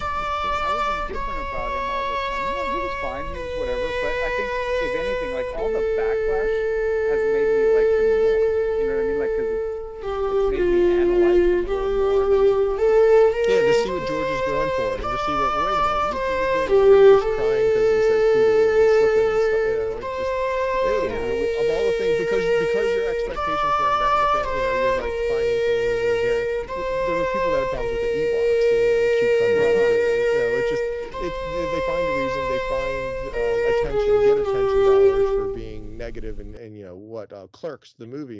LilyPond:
\new Staff \with { instrumentName = "viola" } { \time 4/4 \tempo 4 = 54 d''4 cis''2 b'4~ | b'4 a'2.~ | a'4 g'8 f'4 g'4 a'8 | ais'8 c''4 d''4 c''8 g'8 a'8~ |
a'2 c''4 ais'4~ | ais'4 d''4 c''8 ais'4. | c''4 ais'2. | c''2 ais'8 gis'8 g'4 | }